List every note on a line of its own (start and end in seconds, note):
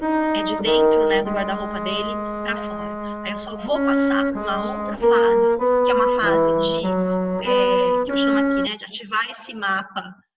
0.00 0.62 D#4
0.64 1.24 D#3
1.24 3.71 G#3
3.71 4.33 C#4
4.34 4.96 G#3
5.00 5.58 A#3
5.58 6.20 B3
6.21 6.82 E3
6.82 7.44 F#3
7.44 8.06 B3
8.07 8.67 C#4